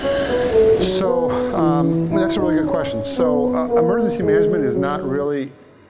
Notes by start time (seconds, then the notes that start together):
0.01 C#4
0.28 B3
0.50 A3
0.79 F#3
1.04 B3
1.56 E3
2.11 E4
2.38 D#4
2.64 C#4
3.16 B3
3.68 A#3
4.21 G#3
4.73 F#3